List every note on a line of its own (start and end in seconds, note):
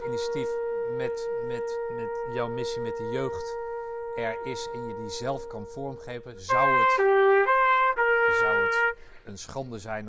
0.00 6.45 A#4
6.48 6.98 C5
6.98 7.46 G4
7.46 7.95 C5
7.97 8.96 A#4